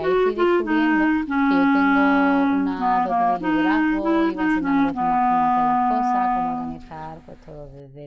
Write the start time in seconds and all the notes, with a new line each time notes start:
0.00 F#4
0.36 F4
0.63 D#4
1.27 C#4
2.77 B3
3.07 A#3
3.40 D#4
4.01 E4
4.34 D#4
4.60 C#4
4.93 B3